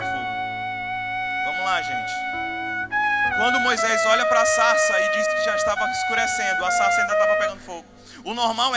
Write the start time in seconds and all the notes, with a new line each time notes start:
0.00 F#5
2.90 G#5
3.31 F#5
3.76 E5
4.20 D#5
5.75 F#5
6.65 F5
7.09 D#5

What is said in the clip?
o fogo. Vamos lá, gente. Quando Moisés olha para a sarça e diz que já estava escurecendo, a sarça ainda estava pegando fogo. O normal